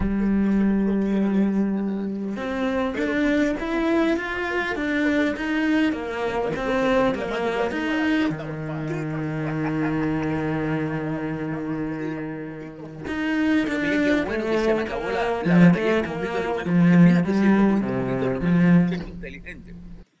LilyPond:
\new Staff \with { instrumentName = "cello" } { \time 4/4 \tempo 4 = 101 g1 | c'4 d'4 e'4 f'4 | d'4 dis'4 ais4 c'4 | ais4 dis'4 dis2~ |
dis1~ | dis2 dis'4 d'4 | a4 ais4 f8 a8 ais4 | f4 g4 c4 f4 | }